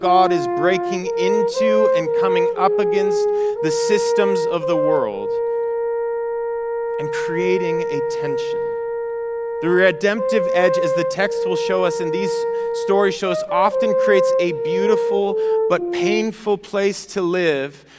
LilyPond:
\new Staff \with { instrumentName = "horn" } { \time 4/4 \tempo 4 = 118 f'2 ais'4 c''4 | ais'4 gis'2 ais'4~ | ais'4 c''4 ais'2~ | ais'1~ |
ais'1 | c''2 ais'2~ | ais'2 dis''8 d''8 c''4~ | c''8 ais'4. a'4 f'4 | }